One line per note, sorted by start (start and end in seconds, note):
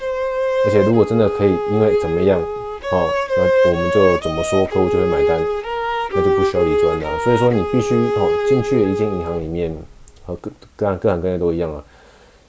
0.00 0.92 C5
0.92 2.80 G#4
2.82 3.28 C#5
3.28 3.74 C5
3.74 4.21 C#5
4.21 4.67 D#5
4.70 5.63 G#4
5.63 6.10 A#4
6.10 6.54 G4
6.54 7.01 G#4
7.04 7.50 A#4
7.52 9.39 G#4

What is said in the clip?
而且如果真的可以，因为怎么样，哦，那我们就怎么说，客户就会买单，那就不需要理专了。所以说你必须哦进去了一间银行里面，和各各各行各业都一样啊。